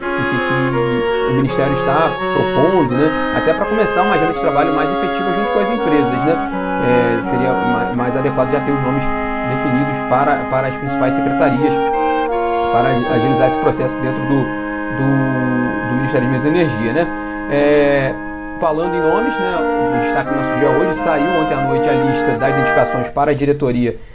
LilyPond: <<
  \new Staff \with { instrumentName = "flute" } { \time 4/4 \tempo 4 = 83 cis''2 gis''4 ais''4 | gis''4. fis''8 f''2 | fis''4 gis''4 fis''4 dis''4~ | dis''2. f''4 |
g''4 f''4 g''4 gis''4~ | gis''1~ | gis''2 g''4 f''4 | dis''4 f''2 dis''4 | }
  \new Staff \with { instrumentName = "oboe" } { \time 4/4 gis'4 ais'4 cis''2 | dis''4 c''4 cis''2~ | cis''4 b'4 ais'4 gis'4~ | gis'1 |
ais'8 c''8 cis''2 c''4~ | c''1~ | c''2 ais'4. gis'8 | g'4 c''4 ais'8 gis'8 g'4 | }
  \new Staff \with { instrumentName = "clarinet" } { \time 4/4 f'4. fis'8 gis'4 fis'4 | dis'4 gis'2. | cis'2. c'4~ | c'2. cis'4~ |
cis'8 dis'8 f'4 dis'2~ | dis'1~ | dis'2. d'4 | dis'2 d'4 ais4 | }
  \new Staff \with { instrumentName = "bassoon" } { \time 4/4 cis'8 c'8 ais4 f4 fis4 | c'4 gis4 cis'4. b8 | ais8 gis8 fis8 f8 fis4 gis4~ | gis2. cis'4 |
ais2 dis4 gis4~ | gis1~ | gis2 dis4 ais4 | c'8 ais8 gis4 ais4 dis4 | }
>>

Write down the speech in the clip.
do que que o ministério está propondo, né? Até para começar uma agenda de trabalho mais efetiva junto com as empresas, né? É, seria mais adequado já ter os nomes definidos para, para as principais secretarias para agilizar esse processo dentro do, do, do Ministério de Minas e Energia, né? É, Falando em nomes, né, o destaque do nosso dia hoje saiu ontem à noite a lista das indicações para a diretoria